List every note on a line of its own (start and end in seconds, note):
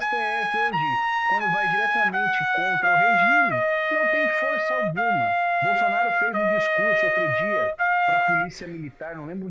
0.00 0.71 G#5
0.72 1.40 A#5
1.40 2.10 G#5
2.12 2.83 F#5
2.83 3.50 F5
3.50 4.92 D#5
4.96 6.33 F5
6.33 7.74 D#5
7.78 8.49 F5